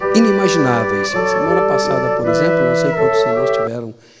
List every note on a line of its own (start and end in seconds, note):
0.00 1.12 G3
0.00 1.09 G4
0.00 1.10 B4
0.00 2.21 D5
1.10 1.47 F#3
1.10 2.23 A4
1.10 1.47 C#5
1.47 1.84 G3
1.47 2.95 D5
1.86 2.22 F#3
2.22 2.96 E3
2.22 2.96 B4
2.22 3.67 E5
2.96 3.67 A3
2.96 3.33 A4
2.96 3.67 C#5
3.35 3.67 G4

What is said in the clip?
inimagináveis. Semana passada, por exemplo, não sei quantos irmãos tiveram